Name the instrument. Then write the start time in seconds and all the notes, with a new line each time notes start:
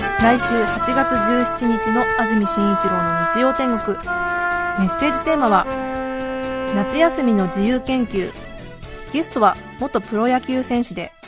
oboe
0.00 G4
0.38 F4
0.77 E4
1.61 A4
2.41 E4
4.05 F4
4.85 E4
5.24 D4
5.62 C4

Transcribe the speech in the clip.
来週8月17日の安住紳一郎の日曜天国。メッセージテーマは夏休みの自由研究。ゲストは元プロ野球選手で